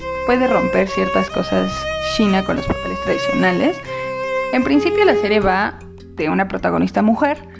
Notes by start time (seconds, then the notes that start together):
0.00 C5
0.87 C#5
1.29 D#5
2.56 C#5
3.85 C5
4.73 G#4